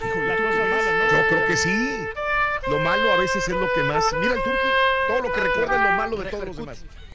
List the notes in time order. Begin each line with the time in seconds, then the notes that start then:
0.00 A4
2.15 D5
2.62 C5
3.50 B4
3.93 A4
4.11 B4
4.34 C5
5.25 B4
5.67 G4